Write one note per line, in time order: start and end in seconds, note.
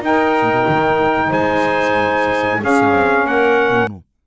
0.00 0.65 D#4
0.00 2.59 D#4
0.00 1.29 A#4
0.00 1.32 G5
0.68 1.30 D#3
1.29 2.59 G#3
1.29 2.58 C5
1.29 2.61 G#5
2.59 3.87 C#4
2.59 2.92 C#4
2.59 3.26 G#4
2.59 3.27 F5
2.92 3.24 C4
3.24 3.87 A#3
3.24 3.87 A#4
3.24 3.87 F#5